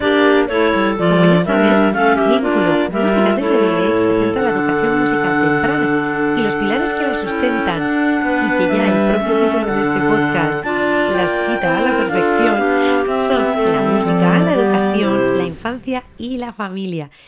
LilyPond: <<
  \new Staff \with { instrumentName = "clarinet" } { \time 4/4 \tempo 4 = 124 d''4 cis''4 d''4 e''4 | f''8 e''8 d''4 e''4 cis''4~ | cis''4 fis''2.~ | fis''2. g''4 |
fis''2 e''2 | fis''2 a''4 g''4~ | g''4 f''2 e''4~ | e''4 d''2 c''4 | }
  \new Staff \with { instrumentName = "clarinet" } { \time 4/4 g'4 a'2 ais'4 | a'8 g'8 f'4 ais'4 a'4~ | a'1~ | a'1~ |
a'4 b'2 a'4~ | a'2 d''2 | c''8 ais'8 a'4 g'2 | a'2 g'2 | }
  \new Staff \with { instrumentName = "clarinet" } { \time 4/4 d'4 e'4 f'4 d'4 | cis'4 d'4 g'8 f'8 e'4~ | e'4 d'2.~ | d'2. e'4 |
d'2. cis'4 | d'2 f'2 | e'4 f'4 d'4 c'4~ | c'2 b4 e'4 | }
  \new Staff \with { instrumentName = "cello" } { \time 4/4 ais4 a8 g8 f4 g4 | a8 ais4. g4 a4 | a,4 d2.~ | d2 d'4 cis'4 |
d'4 b4 g4 a4 | d2 d'4 ais4 | c'4 d'4 b4 c'8 b8 | a8 g8 f4 g4 c4 | }
>>